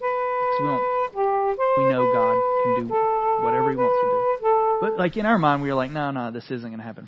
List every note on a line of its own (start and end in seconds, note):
0.00 1.09 B4
1.12 1.56 G4
1.56 1.95 C5
1.95 2.83 B4
2.88 3.75 A4
3.75 4.39 B4
4.39 5.05 A4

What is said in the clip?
because we don't. We know God can do whatever He wants to do. But like in our mind, we are like, no, no, this isn't going to happen.